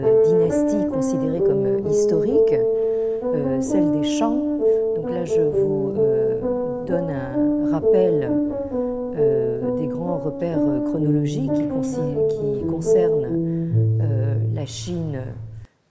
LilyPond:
\new Staff \with { instrumentName = "tuba" } { \time 4/4 \tempo 4 = 131 a4 d'4 c'4 g4 | gis4 a2 b8 c'8 | d'2 a4 b8 a8 | g4 a4 b4 cis'4 |
d'4 a4 d'8 cis'8 b4 | a4 b4 cis'4 d'4 | d4 d'8 c'8 b8 a8 gis8 e8 | a4 e4 a,2 | }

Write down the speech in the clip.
dynastie considérée comme historique, celle des Shang, donc là, je vous euh, donne un rappel euh, des grands repères chronologiques qui, concernent euh, la Chine